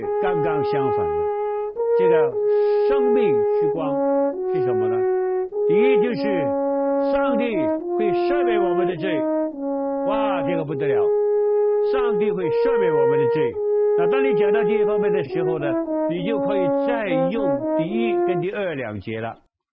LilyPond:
\new Staff \with { instrumentName = "horn" } { \time 4/4 \tempo 4 = 104 gis'2. ais'4 | gis'2~ gis'8 cis'4 fis'8~ | fis'4. gis'4 cis'4.~ | cis'4 dis'8 f'2 dis'8~ |
dis'8 cis'2 gis'4.~ | gis'4. ais'2 gis'8~ | gis'2~ gis'8 fis'8 e'8 dis'8 | cis'4. c'8 cis'8 dis'8 f'4 | }